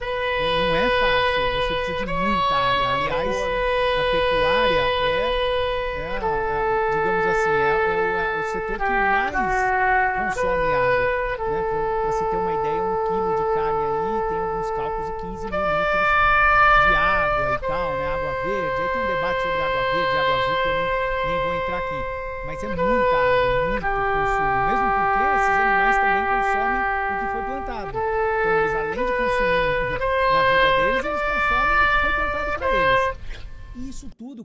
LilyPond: \new Staff \with { instrumentName = "oboe" } { \time 4/4 \tempo 4 = 58 b'2 cis''4 b'4~ | b'2 a'2~ | a'8 g'8 fis'4 b'4 a'4~ | a'2. d''4~ |
d''4 c''2.~ | c''2 b'4 g'4~ | g'2. a'4 | b'4 c''4 d''4. c''8 | }